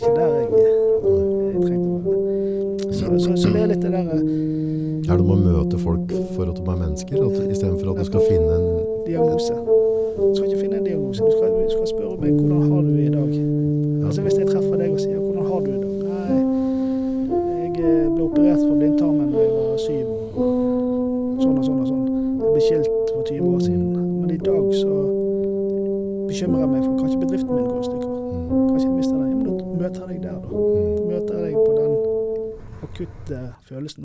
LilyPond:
\new Staff \with { instrumentName = "tuba" } { \time 4/4 \tempo 4 = 59 ais8 a8 g8 f8 g4 f4 | dis4 f4 fis4 g4 | a4 ais8 a8 g4 a4 | d2 g2 |
c'4 f'8 e'8 d'4 a4 | b4 c'4 a4 f4 | g2 c'4 b4 | c'4 fis4 gis4 a4 | }